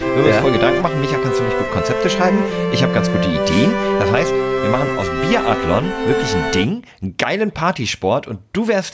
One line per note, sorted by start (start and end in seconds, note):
0.00 0.82 C3
0.00 0.41 E4
0.00 0.83 G4
0.00 0.41 C5
0.41 0.84 F4
0.41 0.82 D5
0.83 1.24 C4
0.83 1.67 G4
0.83 3.33 C5
0.83 2.50 E5
1.24 1.66 B3
1.67 2.08 A3
1.67 3.32 A4
2.08 2.49 G3
2.49 3.32 F3
2.49 4.16 D5
3.32 4.16 G3
3.32 4.98 G4
3.32 4.15 B4
4.15 5.00 C3
4.15 4.98 C5
4.15 5.82 E5
4.98 6.64 C4
4.98 5.42 C4
4.98 5.81 G4
5.44 5.83 B3
5.81 6.64 A3
5.81 6.64 A4
5.81 6.64 F#5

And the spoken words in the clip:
Würden wir uns Ja. voll Gedanken machen. Micha kann ziemlich gut Konzepte schreiben. Ich habe ganz gute Ideen. Das heißt, wir machen aus Biathlon wirklich ein Ding, einen geilen Partysport und du wärst